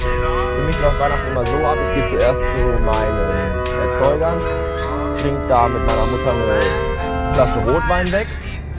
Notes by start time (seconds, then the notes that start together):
0.00 B3 F#4 B4 D#5
0.68 G#3 G#4 E5
1.40 A#3 F#4 C#5 F#5
1.75 E5
2.08 B3 B4 D#5
2.78 E3 G#4 E5
3.47 B3 F#4 D#5
4.19 E3 G#4 E5
4.87 D4
5.57 C4 G4 C5
6.28 A#3
6.95 A3 C4 F5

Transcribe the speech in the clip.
für mich läuft Weihnachten immer so ab, ich gehe zuerst zu meinen Erzeugern, trinke da mit meiner Mutter eine Flasche Rotwein weg.